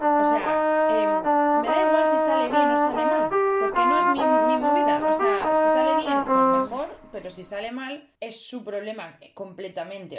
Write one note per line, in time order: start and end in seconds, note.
0.00 0.42 D4
0.45 1.23 D#4
1.23 1.65 D4
1.66 2.50 D#4
2.50 2.92 D4
2.95 3.30 D#4
3.30 3.72 G4
3.74 4.16 F4
4.20 4.61 D#4
4.61 5.00 D4
5.00 5.19 D#4
5.19 5.40 G4
5.44 6.04 D#4
6.04 6.25 C#4
6.27 6.68 C4